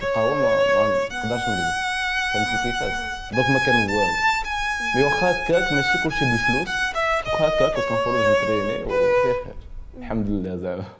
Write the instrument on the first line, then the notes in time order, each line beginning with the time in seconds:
violin
0.00 C#5
1.10 F#5
3.32 G#5
3.87 A5
4.44 G#5
5.52 F#5
6.09 G#5
6.66 F#5
6.94 E5
7.25 D#5
7.74 C#5
8.89 B4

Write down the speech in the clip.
في القهوة ما, ما نقدرش نجلس. فهمتي آه، كيفاش. donc ما كان والو. mais واخا هكاك ماشي كلشي بالفلوس واخا هكاك كنت كنخرج نتريني وبخير الحمد لله زعما.